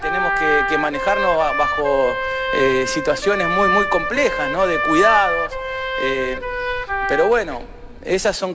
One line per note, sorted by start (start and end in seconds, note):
0.00 0.92 G4
0.92 1.38 C5
1.38 1.83 D5
1.83 3.21 C5
3.21 4.12 D5
4.13 4.57 C5
4.57 5.49 D5
5.51 6.40 C5
6.40 6.86 B4
6.87 7.33 G4